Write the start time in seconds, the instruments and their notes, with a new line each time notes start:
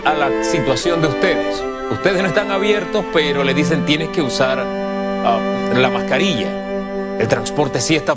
0.00 cello A3, viola E4, violin A4 C5
0.80 cello B3, viola D4, violin G4 D5
1.59 cello C4, viola C4, violin E5
2.37 cello A3, violin A4
3.16 cello F3, violin D5
3.96 cello G3, viola B3, violin G4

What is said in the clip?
a la situación de ustedes. Ustedes no están abiertos, pero le dicen tienes que usar ah, la mascarilla. El transporte sí está